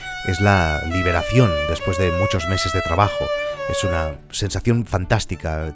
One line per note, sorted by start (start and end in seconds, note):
0.00 0.90 F#5
0.90 1.18 E5
1.18 1.78 D5
1.79 2.38 C#5
2.38 2.98 E5
3.01 3.56 D5
3.56 4.16 C#5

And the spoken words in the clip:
Es la liberación después de muchos meses de trabajo. Es una sensación fantástica.